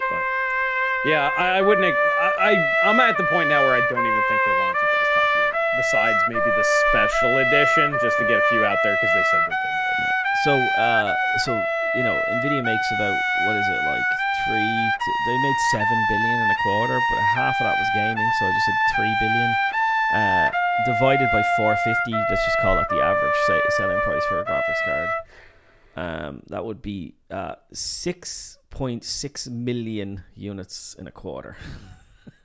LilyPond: \new Staff \with { instrumentName = "trumpet" } { \time 4/4 \tempo 4 = 76 c''2 d''4 e''4 | d''4 c''4 d''4 e''4 | d''4 e''4 d''4 e''4 | fis''4 g''4 fis''8 e''4. |
fis''2 g''4 ais''4 | a''4 ais''4 g''4 a''4 | g''4 a''4 f''2 | e''4 d''2 e''4 | }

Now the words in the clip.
But Yeah, I, I wouldn't. I, I am at the point now where I don't even think they launch a desktop unit. Besides maybe the special edition, just to get a few out there because they said that they would. Yeah. So, uh, so you know, Nvidia makes about what is it like three? To, they made seven billion in a quarter, but half of that was gaming. So I just said three billion. Uh, divided by 450 let's just call that the average say, selling price for a graphics card um, that would be uh, 6.6 million units in a quarter